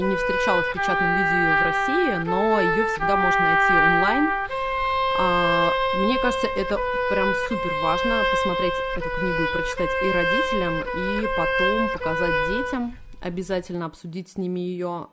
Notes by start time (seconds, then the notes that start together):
0.00 B4
0.75 G4
2.26 A4
2.99 G4
4.49 C5
6.75 B4
7.49 C5
9.00 B4
9.76 C5
10.85 B4
11.22 C5
12.00 B4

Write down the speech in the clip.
не встречала в печатном виде ее в России, но ее всегда можно найти онлайн. А, мне кажется, это прям супер важно посмотреть эту книгу и прочитать и родителям, и потом показать детям, обязательно обсудить с ними ее.